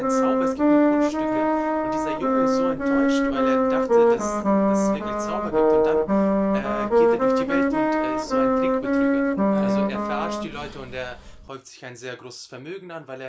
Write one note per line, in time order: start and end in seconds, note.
0.00 0.55 C4
0.57 1.12 D4
1.12 2.20 D#4
2.20 2.75 C4
2.78 3.33 C#4
3.33 3.88 C4
3.88 4.15 A#3
4.18 4.43 G#3
4.43 4.98 G3
4.98 5.50 G#3
5.50 6.05 D#3
6.07 6.62 G3
6.62 6.89 G#3
6.89 7.17 A#3
7.18 7.45 C4
7.47 7.71 C#4
7.71 8.26 D#4
8.29 8.81 C4
8.81 9.36 C#4
9.36 9.91 G3
9.92 10.47 G#3